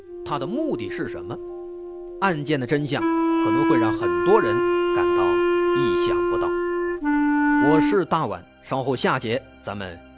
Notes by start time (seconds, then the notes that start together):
0.00 F4
2.98 E4
3.98 F4
7.00 D4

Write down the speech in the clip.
他的目的是什么？案件的真相可能会让很多人感到意想不到。我是大碗，稍后下节咱们